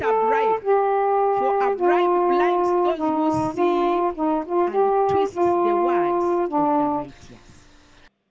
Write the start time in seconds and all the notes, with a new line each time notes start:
0.00 A4
0.61 G4
1.76 F4
2.95 D#4
3.53 F4
4.14 D#4
4.45 F4
4.70 G4
5.32 F4
6.48 D4